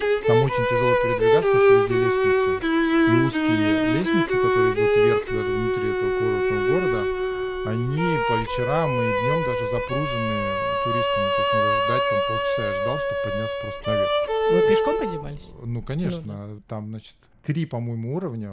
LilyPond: \new Staff \with { instrumentName = "violin" } { \time 4/4 \tempo 4 = 126 gis'8 a'8 b'4. a'8 g'4 | fis'4. e'4. dis'4~ | dis'8 e'8 fis'4 gis'4 fis'4~ | fis'1~ |
fis'8. ais'4 b'2~ b'16~ | b'8. cis''2.~ cis''16~ | cis''1~ | cis''4 d''4 a'2 | }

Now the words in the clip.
Там очень тяжело передвигаться, потому что везде лестницы. И узкие лестницы, которые идут вверх даже внутри этого курортного города, они по вечерам и днем даже запружены туристами. То есть надо ждать, там полчаса я ждал, чтобы подняться просто наверх. Вы пешком поднимались? Ну, конечно, там, значит, три, по-моему, уровня.